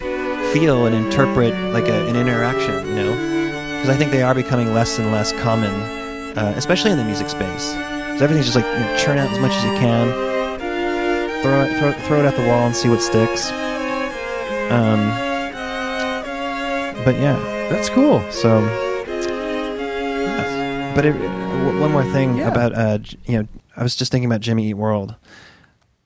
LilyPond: <<
  \new Staff \with { instrumentName = "violin" } { \time 4/4 \tempo 4 = 85 b'4 cis''4 d''4 e''4 | fis''2 e''2~ | e''4 fis''2. | g''4 ais''4 dis''4 f''4 |
g''4 gis''2.~ | gis''4 f''4 fis''4 f''4 | dis''2 cis''4 dis''4 | f''2 ais'2 | }
  \new Staff \with { instrumentName = "violin" } { \time 4/4 fis'8 gis'8 a'2.~ | a'1~ | a'1 | ais'8 c''8 d''4 c''4 ais'4~ |
ais'4 c''4 cis''4 dis''8 cis''8 | c''4 cis''4 dis''4 cis''4 | c''2 ais'4 gis'4~ | gis'2 fis'2 | }
  \new Staff \with { instrumentName = "viola" } { \time 4/4 d'4 e'4 fis'4 g'4 | fis'8 e'8 d'4 cis'2~ | cis'4 d'2.~ | d'4 g'2 f'4 |
dis'2 f'4 dis'4 | gis'1~ | gis'2 f'8 fis'8 f'8 dis'8 | cis'1 | }
  \new Staff \with { instrumentName = "cello" } { \time 4/4 b4 a8 g8 fis8 e8 d8 cis8 | d2 a2~ | a4 d2 d'4 | ais8 a8 g4 c'4 d'4 |
dis'4 c'4 ais4 c'4 | ais8 gis8 cis'4 c'4 cis'4 | gis2 ais4 c'4 | cis'4 cis4 fis2 | }
>>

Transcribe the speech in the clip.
feel and interpret like a, an interaction you know because i think they are becoming less and less common uh, especially in the music space because everything's just like you know churn out as much as you can throw it throw, throw it at the wall and see what sticks um but yeah That's cool. so Nice. but it, uh, w- one more thing Yeah. about uh, you know, I was just thinking about Jimmy Eat World.